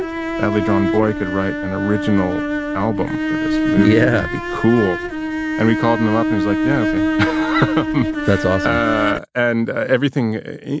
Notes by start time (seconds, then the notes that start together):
0.00 E4
1.04 D4
3.06 D#4
4.08 F4
5.09 D#4
8.14 D4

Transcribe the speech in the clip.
Badly Drawn Boy could write an original album for this movie. Yeah. that'd be cool. And we called him up, and he's like, yeah, okay. That's awesome. Uh, and uh, everything